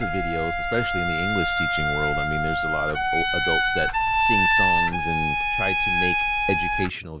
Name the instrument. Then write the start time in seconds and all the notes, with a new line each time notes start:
oboe
0.00 F5
2.94 F#5
3.93 A5
4.91 G#5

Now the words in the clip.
of videos, especially in the English teaching world. I mean, there's a lot of adults that sing songs and try to make educational